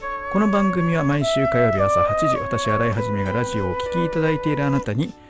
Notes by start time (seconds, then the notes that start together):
0.01 C#5
1.20 E5
1.78 D5
2.06 D#5
2.35 C#5
2.95 B4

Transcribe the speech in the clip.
この番組は毎週火曜日朝8時私新井はじめがラジオをお聴きいただいているあなたに